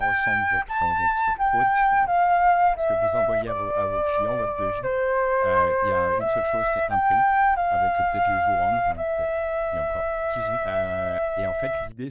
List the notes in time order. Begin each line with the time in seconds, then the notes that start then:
0.00 G5
0.68 A5
1.38 G5
2.06 F5
2.76 E5
3.46 D5
4.83 C5
6.19 E5
6.90 G5
7.56 F5
8.96 E5